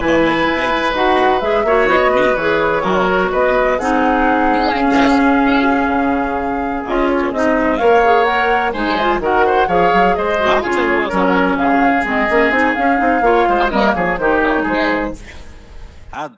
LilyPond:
<<
  \new Staff \with { instrumentName = "flute" } { \time 4/4 \tempo 4 = 127 gis''2 fis''4 e''4 | dis''4 cis''2 dis''4 | fis''2 f''2~ | f''2~ f''8 dis''8 cis''8 dis''8~ |
dis''8 f''4 fis''4 gis''4 fis''8~ | fis''8 f''4 dis''4 cis''4.~ | cis''8 f''4 dis''4 gis''8 f''4~ | f''4 dis''8 cis''8 c''8 cis''8 c''4 | }
  \new Staff \with { instrumentName = "oboe" } { \time 4/4 b'2.~ b'8 cis''8~ | cis''8 b'4. ais'4 b'4 | gis'1~ | gis'1~ |
gis'8 cis''2 c''4 ais'8 | c''8 cis''4 c''4 gis'4 ais'8~ | ais'8 gis'2.~ gis'8 | cis''8 c''8 ais'8 gis'8 g'4 gis'4 | }
  \new Staff \with { instrumentName = "clarinet" } { \time 4/4 e'2 fis'4 gis'8 fis'8~ | fis'4 gis'4 fis'2 | dis'2 cis'2~ | cis'2~ cis'8 f'4 dis'8~ |
dis'8 ais'8 gis'8 ais'4 dis'8 f'8 fis'8~ | fis'8 gis'4. fis'8 f'4 cis'8~ | cis'4. c'8 cis'8 dis'8 cis'8 dis'8 | f'4 ais4 dis'2 | }
  \new Staff \with { instrumentName = "bassoon" } { \time 4/4 e4 e'4 dis'4 gis8 ais8 | b4 e4 fis4 b4 | c'2 cis'2~ | cis'8 cis2 cis'4 c'8~ |
c'8 ais2 gis4 dis8~ | dis8 f8 fis8 gis4 cis4 fis8~ | fis8 cis4 gis8 ais8 c'8 cis'8 c'8 | ais8 gis8 g8 f8 dis4 gis4 | }
>>